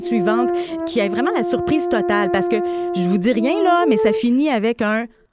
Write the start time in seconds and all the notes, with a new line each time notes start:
0.00 F4
0.67 E4
0.92 F4
3.31 E4
3.78 A4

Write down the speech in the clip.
suivante, qu'il y ait vraiment la surprise totale. Parce que je vous dis rien là, mais ça finit avec un